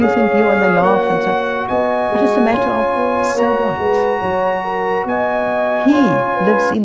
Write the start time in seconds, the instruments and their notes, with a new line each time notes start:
0.00 tuba C#4, trombone G#4, horn C#5, trumpet F5
0.81 tuba A#3, trombone F#4, trumpet F#5
1.68 tuba B3, horn D#5, trumpet G#5
2.09 tuba G#3
2.51 tuba C#4, trombone F4, horn C#5
2.95 tuba B3
3.34 tuba A#3, trombone F#4, trumpet A#5
3.78 tuba G#3, horn B4
4.19 tuba F#3, horn C#5
4.63 horn A#4
5.04 tuba B3, horn D#5, trumpet G#5
5.89 tuba C#4, trombone F4, horn C#5
6.34 horn B4